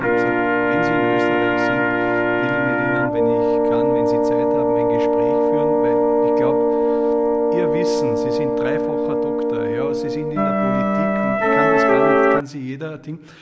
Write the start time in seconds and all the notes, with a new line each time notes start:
0.00 A#2 D4 F4 A#4
3.10 A#3 A#4 F5
10.34 G3 E5
11.39 A3 C#4 A4
11.88 G4